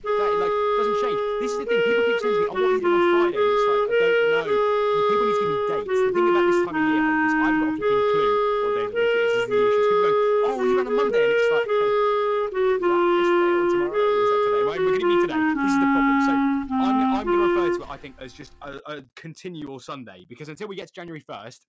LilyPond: \new Staff \with { instrumentName = "clarinet" } { \time 4/4 \tempo 4 = 108 gis'2. ais'4 | gis'8 fis'8 f'4 gis'4 ais'4 | gis'2~ gis'8 fis'8 f'4 | dis'2 gis'2 |
ais'4 gis'2 fis'8 gis'8 | ais'4 gis'4. fis'8 f'4~ | f'4 gis'4. fis'8 f'8 dis'8 | cis'2 c'4 f'4 | }